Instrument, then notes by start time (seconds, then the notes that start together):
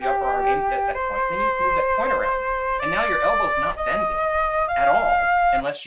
flute
0.00 G4
0.94 C5
2.79 D5
3.76 D#5
4.68 F5